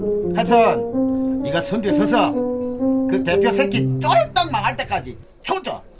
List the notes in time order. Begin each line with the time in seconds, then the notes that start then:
0.00 G#3
0.22 F3
0.47 A#3
0.92 C4
1.39 C#4
1.87 D4
2.32 B3
2.78 C4
3.31 G3
3.73 C3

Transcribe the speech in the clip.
하여튼 네가 선두에 서서 그 대표 새끼 쫄딱 망할 때까지 조져.